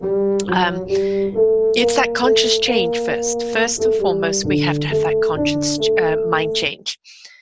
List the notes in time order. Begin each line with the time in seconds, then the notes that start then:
0.01 G3
0.47 F#3
0.88 G3
1.34 A3
1.78 A#3
2.22 A3
2.66 A#3
3.78 A3
3.99 G3
4.44 D3
4.90 A3
5.36 D4
5.78 A3